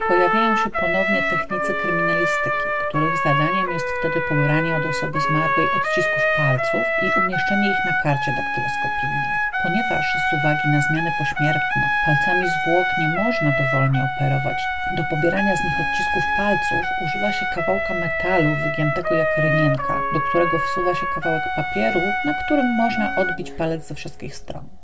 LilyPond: \new Staff \with { instrumentName = "trumpet" } { \time 4/4 \tempo 4 = 82 a'4 e''4 d''2 | cis''4 b'2 cis''4 | dis''4 e''4 fis''4 gis''4~ | gis''4 fis''2 gis''8 fis''8 |
gis''4 fis''4 e''4 fis''4~ | fis''4 gis''2 fis''4 | e''2 dis''4 cis''4~ | cis''4 fis''2. | }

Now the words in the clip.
pojawiają się ponownie technicy kryminalistyki, których zadaniem jest wtedy pobranie od osoby zmarłej odcisków palców i umieszczenie ich na karcie daktyloskopijnej. Ponieważ z uwagi na zmiany pośmiertne palcami zwłok nie można dowolnie operować, do pobierania z nich odcisków palców używa się kawałka metalu wygiętego jak rynienka, do którego wsuwa się kawałek papieru, na którym można odbić palec ze wszystkich stron.